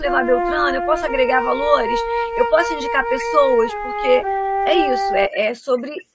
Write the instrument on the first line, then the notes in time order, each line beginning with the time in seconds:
flute
0.04 F4
1.05 A#4
3.68 G#4
4.22 G4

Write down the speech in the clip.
levar Beltrano, eu posso agregar valores, eu posso indicar pessoas, porque é isso, é, é sobre